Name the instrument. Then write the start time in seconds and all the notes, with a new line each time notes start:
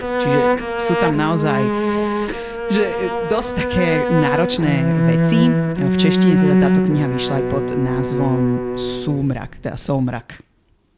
cello
0.00 B3
0.58 A#3
1.13 G#3
2.30 A#3
3.41 B3
4.64 E3
5.75 F#3
6.91 B2